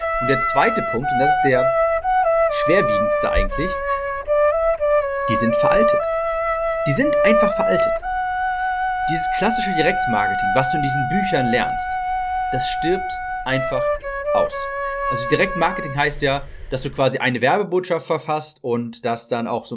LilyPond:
\new Staff \with { instrumentName = "flute" } { \time 4/4 \tempo 4 = 120 e''2 fis''4 e''4 | fis''8 e''8 d''2 cis''4~ | cis''8 d''8 e''8 d''8 cis''4 d''4 | e''2 d''4 e''4 |
fis''1~ | fis''1~ | fis''2. e''8 d''8 | cis''8 d''8 cis''2. | }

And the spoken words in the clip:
Und der zweite Punkt, und das ist der schwerwiegendste eigentlich, die sind veraltet. Die sind einfach veraltet. Dieses klassische Direktmarketing, was du in diesen Büchern lernst, das stirbt einfach aus. Also Direktmarketing heißt ja, dass du quasi eine Werbebotschaft verfasst und dass dann auch so,